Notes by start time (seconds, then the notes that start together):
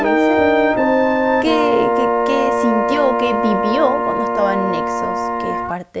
0.00 D#4 A#4 G5
0.37 D4
0.76 C4 C5 A5
1.43 A#3 F4 D5 A#5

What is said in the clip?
dice? ¿Qué, qué, sintió, qué vivió cuando estaba en Nexos, que es parte